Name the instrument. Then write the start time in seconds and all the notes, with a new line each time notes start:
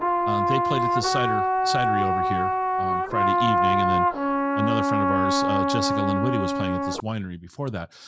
trombone
0.00 F4
1.03 F#4
3.10 F4
4.14 C#4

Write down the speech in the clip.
uh, they played at this cider cidery over here, um, Friday evening. And then another friend of ours, uh, Jessica Lynn Whitty was playing at this winery before that.